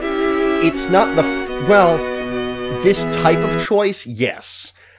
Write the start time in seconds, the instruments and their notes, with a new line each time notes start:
0.00 cello C#4, viola E4, violin G4 E5
0.69 cello A#3, viola C#4, violin F#4
0.76 violin F#5
1.46 cello B3, viola B3, violin D#5
2.22 cello B2
2.94 cello E3, violin G#4 E5